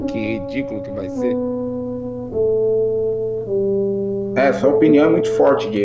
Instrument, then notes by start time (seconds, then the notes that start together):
tuba
0.00 C#4
1.15 B3
2.32 A3
3.46 G3
4.60 A3